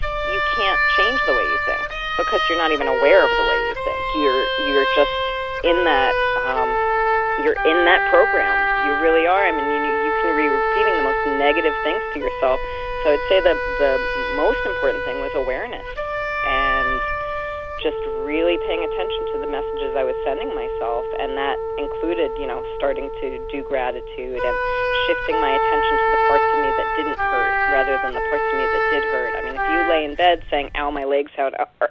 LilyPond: \new Staff \with { instrumentName = "oboe" } { \time 4/4 \tempo 4 = 64 d''2 dis''4 ais'4 | c''2 b'4 a'4 | g'2 a'2~ | a'4 b'2.~ |
b'4 d''2 a'4~ | a'1~ | a'2 b'4 a'4~ | a'4 g'4 a'4. g'8 | }